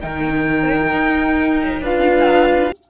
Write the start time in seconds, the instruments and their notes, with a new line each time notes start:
0.00 cello D#3, viola D#4, violin A#4 G5
0.92 cello D#4
1.81 cello D4, viola F4, violin B4 F5